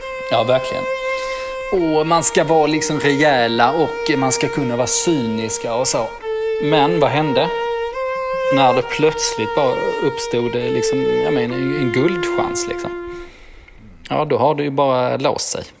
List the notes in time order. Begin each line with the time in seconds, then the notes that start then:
0.00 C5
1.79 A#4
6.20 A4
7.07 A#4
7.93 C5
8.81 A#4
10.60 A4
11.50 F4